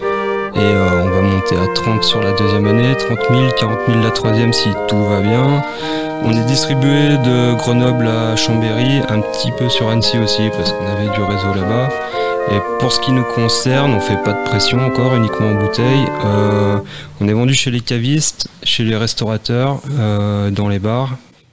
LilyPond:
<<
  \new Staff \with { instrumentName = "trumpet" } { \time 4/4 \tempo 4 = 114 d''4 f''4 d''4 c''4 | d''4 dis''4 f''8 dis''8 d''4 | dis''4 f''2 g''4~ | g''1~ |
g''4. gis''8 ais''4 gis''4~ | gis''4 f''4 dis''4 f''8 dis''8 | d''2 g''4 f''4 | e''4 d''4 c''4 b'4 | }
  \new Staff \with { instrumentName = "horn" } { \time 4/4 ais'4 c''4. ais'4 a'8 | ais'2 c''4 g'4~ | g'4 c''4 ais'2~ | ais'1~ |
ais'4 c''4 cis''4 c''4~ | c''4. ais'8 a'8 ais'8 c''4 | ais'2 g'2~ | g'4 a'4 g'8 fis'8 g'4 | }
  \new Staff \with { instrumentName = "trombone" } { \time 4/4 g'4 f'2.~ | f'4 g'4 f'2 | dis'2 d'4 dis'4~ | dis'1~ |
dis'1~ | dis'4 f'4 fis'4 f'4~ | f'2 d'2 | c'4. a8 d'2 | }
  \new Staff \with { instrumentName = "tuba" } { \time 4/4 g4 a4 ais4 f4 | ais8 a8 g4 a4 b4 | c'8 ais8 gis4 ais4 dis4~ | dis2. dis'4~ |
dis'8 d'8 c'8 ais8 gis8 g8 gis4~ | gis4 cis'4 c'8 ais8 a4 | ais2 b2 | c'4 fis4 d4 g4 | }
>>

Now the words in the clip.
Et euh, on va monter à 30 sur la deuxième année, 30 000, 40 000 la troisième si tout va bien. On est distribué de Grenoble à Chambéry, un petit peu sur Annecy aussi parce qu'on avait du réseau là-bas. Et pour ce qui nous concerne, on fait pas de pression encore, uniquement en bouteille. Euh, on est vendu chez les cavistes, chez les restaurateurs, euh, dans les bars